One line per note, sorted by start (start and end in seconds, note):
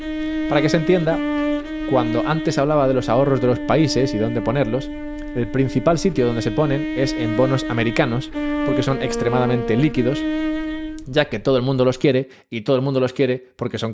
0.00 1.07 D#4
1.09 1.63 D4
1.63 2.67 D#4
2.67 6.15 D4
6.15 8.29 D#4
8.33 8.87 D4
8.88 9.94 A#3
9.94 11.02 D#4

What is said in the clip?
Para que se entienda, cuando antes hablaba de los ahorros de los países y dónde ponerlos, el principal sitio donde se ponen es en bonos americanos, porque son extremadamente líquidos, ya que todo el mundo los quiere y todo el mundo los quiere porque son